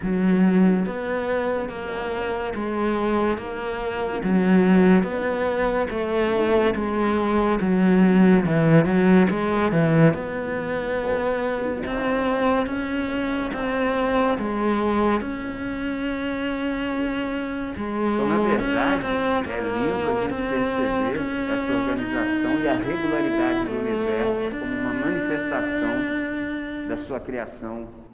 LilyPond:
\new Staff \with { instrumentName = "cello" } { \time 4/4 \tempo 4 = 71 fis4 b4 ais4 gis4 | ais4 fis4 b4 a4 | gis4 fis4 e8 fis8 gis8 e8 | b2 c'4 cis'4 |
c'4 gis4 cis'2~ | cis'4 gis4 cis'8 c'8 ais4 | c'4 cis'4 dis'4 e'4 | a4 d'2. | }